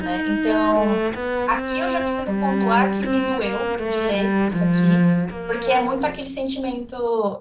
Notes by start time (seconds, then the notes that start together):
0.00 D#4
0.75 A3
1.14 B3
1.50 C4
2.26 G3
3.05 C4
3.41 A#3
3.78 A3
4.14 G3
4.53 F3
5.30 A#3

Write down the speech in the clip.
né? Então, aqui eu já preciso pontuar que me doeu de ler isso aqui, porque é muito aquele sentimento